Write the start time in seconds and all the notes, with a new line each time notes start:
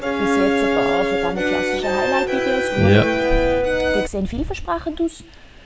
0.00 C#4 G#4 C#5 F5
1.35 D4 F#4 B4 F#5
1.80 D#4 C5 A5
2.27 E4 B4 G5
2.71 G3 E4
2.95 A3
3.18 B3
3.63 D#4 F#5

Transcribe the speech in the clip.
bis jetzt ein paar von diesen klassischen Highlight-Videos geschaut. Ja. Die sehen vielversprechend aus.